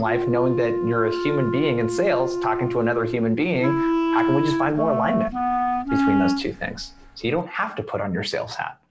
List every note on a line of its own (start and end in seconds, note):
0.00 3.60 F4
3.60 4.71 E4
4.74 5.30 A3
5.31 5.85 B3
5.85 6.40 C#4